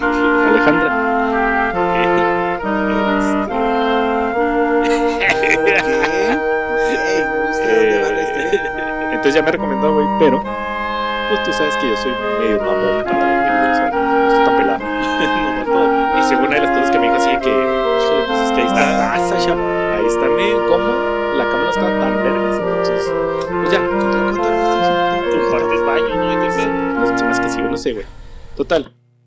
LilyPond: <<
  \new Staff \with { instrumentName = "flute" } { \time 4/4 \tempo 4 = 69 ais'4 f''2 dis''4 | f''2 g''2~ | g''2. ais''4 | gis''2 dis''4 f''4 |
g''4 gis''4 g''4 f''4 | e''4 f''4. dis''8 d''4~ | d''4 dis''4 d''8 c''4. | f''4 cis''4 c''8 ais'4. | }
  \new Staff \with { instrumentName = "oboe" } { \time 4/4 f'4. g'8 a'4 ais'4 | c''4 ais'2.~ | ais'1 | c''2~ c''8 ais'8 gis'4 |
ais'4 c''4 ais'4 gis'8 ais'8 | c''2 ais'8 a'8 ais'4~ | ais'2. a'8 ais'8 | c''4. ais'8 a'4 f'4 | }
  \new Staff \with { instrumentName = "clarinet" } { \time 4/4 d'4 c'4 f'4 dis'8 d'8 | c'4 d'4 dis'2~ | dis'1~ | dis'2 gis'8 fis'8 f'8 dis'8 |
cis'4 dis'4 cis'8 dis'8 f'4 | g'4 c'4 f'2~ | f'4 dis'8 f'8 g'4 f'4~ | f'2 dis'8 cis'4. | }
  \new Staff \with { instrumentName = "bassoon" } { \time 4/4 ais4 a4 f4 g4 | a4 ais4 dis2~ | dis2 dis'4 g4 | gis2. cis'8 c'8 |
ais4 gis4 ais8 c'8 cis'4 | c'8 ais8 a8 g8 f4 ais4 | gis4 g4 f8 e8 f8 g8 | a8 f8 ais4 f4 ais,4 | }
>>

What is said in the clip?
Alejandra. ok. Este. Ok. Ok, me gusta dónde va la historia. Entonces ya me recomendó, güey, pero. Pues tú sabes que yo soy medio mamón para dormir, güey. O sea, no, no está tan pelada. Nomás para dormir. Y fue una de las cosas que me dijo así de que, híjole, pues es que ahí La está. taza, Chapo. Ahí está medio incómodo. La cama no estaba tan vergas, entonces. Pues ya. Y loco, te dormiste si no tengo cojito? Compartes baño, ¿no? Y todo el pedo. no sé más que sí, güey, no sé, güey. Total.